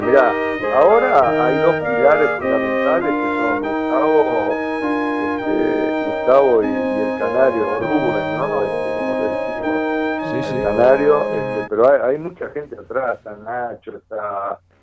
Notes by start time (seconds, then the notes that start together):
0.00 D#4 G4 A#4 D#5
0.60 G#3 G#4 C5
0.88 D5 F5
1.20 D#3 A#4 D#5 G5
1.79 A#3 D5 F5
2.08 G#4
2.39 C4 G4 C5 D#5
3.00 D4 F4 A#4 F5
3.61 D#4 G5
4.50 G#5
4.80 D4 F4
5.37 D#4 G5
5.43 D#4
6.01 C#4
6.61 C4 C5 G#5
7.18 A#3 F4 C#5
7.80 D#3 D#4 G5
8.39 G#3 C5 G#5
8.68 A#3
8.98 C4
9.29 C#4
9.57 D#4 A#4 G5
10.18 D#3 C#5 G#5
10.48 G#3 C5